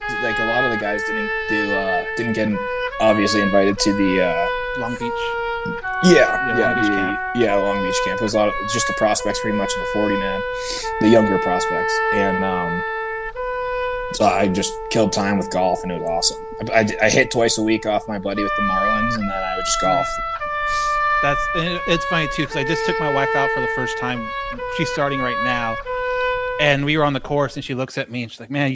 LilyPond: \new Staff \with { instrumentName = "oboe" } { \time 4/4 \tempo 4 = 72 gis'4 a'2 b'8 cis''8~ | cis''8 b'4. ais'4 fis'4~ | fis'4 b'4 cis''4 b'4~ | b'4 a'2. |
b'4 a'2.~ | a'2 d''4 e''4~ | e''8 d''4. cis''4 a'4~ | a'4 cis''8 b'8 cis''4 b'4 | }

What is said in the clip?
like a lot of the guys, didn't do uh didn't get obviously invited to the uh Long Beach. Yeah, Yeah, yeah, Long Beach the, camp. yeah, Long Beach camp. It was a lot of just the prospects, pretty much in the forty man, the younger prospects, and um, so I just killed time with golf, and it was awesome. I, I, I hit twice a week off my buddy with the Marlins, and then I would just golf. That's it's funny too because I just took my wife out for the first time. She's starting right now, and we were on the course, and she looks at me and she's like, "Man,